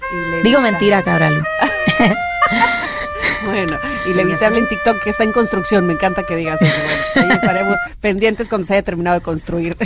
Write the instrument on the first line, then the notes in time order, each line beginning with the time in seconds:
trumpet
0.01 C5
1.05 D5
1.43 D#5
2.12 F5
2.84 D5
6.44 D#5
7.16 F5